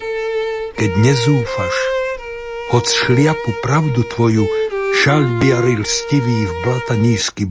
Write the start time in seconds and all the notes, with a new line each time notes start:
0.00 A4
0.75 A#4
1.45 C5
2.17 A#4
4.35 A4
4.70 G4
5.07 F4
5.81 A#4